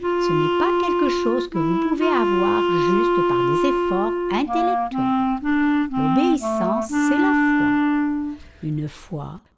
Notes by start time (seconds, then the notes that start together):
0.00 F4
1.51 E4
1.97 F4
4.44 A#3
4.90 C4
5.40 D4
5.89 C4
6.38 A3
6.89 D4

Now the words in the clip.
ce n'est pas quelque chose que vous pouvez avoir juste par des efforts intellectuels. L'obéissance, c'est la foi. Une foi